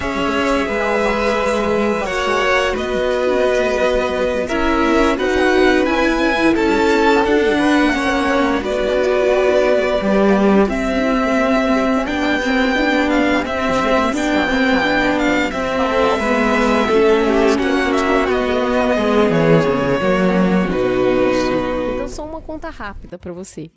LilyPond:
<<
  \new Staff \with { instrumentName = "violin" } { \time 4/4 \tempo 4 = 87 e''2. fis''4 | dis''2~ dis''8 e''4 fis''8~ | fis''8 gis''4 a''4 fis''4.~ | fis''8 d''2. e''8~ |
e''4. g''4. f''8 e''8~ | e''8 g''4. f''8 e''4.~ | e''4. fis''8 e''8 dis''4. | cis''2 b'2 | }
  \new Staff \with { instrumentName = "violin" } { \time 4/4 cis''4 b'2 cis''4 | b'2~ b'8 ais'4 b'8~ | b'4. a'4. b'8 cis''8~ | cis''8 b'2. g'8~ |
g'1~ | g'2. a'8 b'8~ | b'8 a'8 g'8 fis'2 gis'8~ | gis'4 fis'2. | }
  \new Staff \with { instrumentName = "viola" } { \time 4/4 gis'2. fis'4~ | fis'2~ fis'8 e'4 fis'8~ | fis'8 e'2 d'4 cis'8~ | cis'8 fis'2 g'4 c'8~ |
c'4. d'8 c'8 d'4 c'8~ | c'8 d'8 c'8 d'4 c'4 b8~ | b8 cis'2 b4.~ | b4 ais4 dis'2 | }
  \new Staff \with { instrumentName = "cello" } { \time 4/4 cis'4 gis2 ais4 | b2~ b8 cis'4 dis'8~ | dis'8 e'4 cis'4 d'4 ais8~ | ais8 b2 g4 c'8~ |
c'4. b2 c'8~ | c'8 b2 c'4 gis8~ | gis8 a4 ais4 b4 gis8 | e8 cis8 fis4 b,2 | }
>>